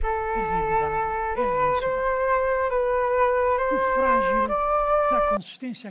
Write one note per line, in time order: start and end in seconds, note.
0.02 1.35 A4
1.35 1.80 B4
1.80 2.69 C5
2.69 3.57 B4
3.57 4.47 C5
4.48 5.37 D5